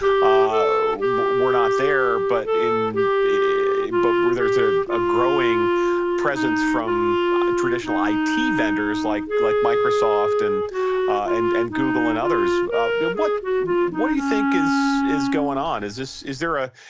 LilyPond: \new Staff \with { instrumentName = "clarinet" } { \time 4/4 \tempo 4 = 123 g'4 a'4 g'2~ | g'4 a'4 g'2 | f'4 g'4 f'2~ | f'4 dis'4 f'2 |
dis'2. gis'4~ | gis'2 fis'4 f'4 | dis'4 f'4 ais'4 gis'8 fis'8 | f'8 dis'8 cis'2. | }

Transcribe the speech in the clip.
uh, were not there, but in eh, but there's a, a growing presence from traditional IT vendors like like Microsoft and uh, and and Google and others. Uh, what what do you think is is going on? Is this is there a